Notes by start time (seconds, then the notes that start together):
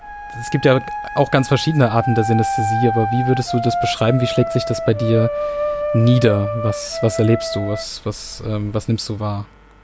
0.00 G#5
1.97 G5
3.46 F5
3.96 E5
4.91 D5
6.88 E5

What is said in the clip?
es gibt ja auch ganz verschiedene Arten der Synästhesie, aber wie würdest du das beschreiben? Wie schlägt sich das bei dir nieder? Was, was erlebst du? Was, was, ähm, was nimmst du wahr?